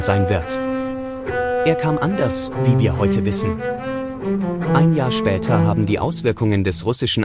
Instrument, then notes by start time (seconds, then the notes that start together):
double bass
0.00 B3
0.43 C4
1.29 B3
2.10 C4
2.54 C3
2.97 G3
3.38 A3
3.58 B3
3.78 C4
4.22 G3
4.41 F3
4.65 E3
5.04 A3
5.47 E3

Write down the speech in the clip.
sein wird. Er kam anders, wie wir heute wissen. Ein Jahr später haben die Auswirkungen des russischen